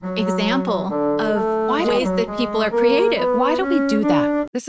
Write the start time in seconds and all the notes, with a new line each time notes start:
0.02 F#3
0.88 D3
1.34 A3
1.78 G#3
2.03 F#3
2.26 G#3
2.70 A#3
3.16 B3
3.60 C#4
4.01 D4